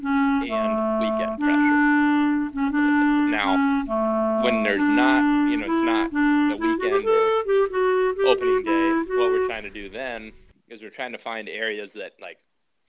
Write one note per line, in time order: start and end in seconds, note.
0.00 0.45 C#4
0.47 1.37 A3
1.37 2.50 D4
2.52 2.70 C#4
2.70 3.38 D4
3.43 3.86 C#4
3.86 4.74 A3
4.74 5.64 D4
5.64 6.09 E4
6.11 6.56 D4
6.57 6.78 E4
6.78 6.89 F#4
6.89 7.01 G4
7.03 7.45 A4
7.45 7.68 G4
7.69 8.14 F#4
8.15 8.37 G4
8.37 8.60 F#4
8.63 9.05 E4
9.05 9.50 F#4